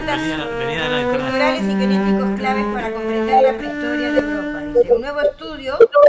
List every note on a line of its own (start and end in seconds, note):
0.00 0.38 D#4
0.38 0.78 A#3
0.79 1.20 B3
1.20 1.57 C4
1.57 2.38 G3
2.38 2.79 G#3
2.82 3.59 A3
3.59 4.80 D4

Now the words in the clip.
datas venía, venía de la culturales y genéticos claves para comprender la prehistoria de Europa. Dice, un nuevo estudio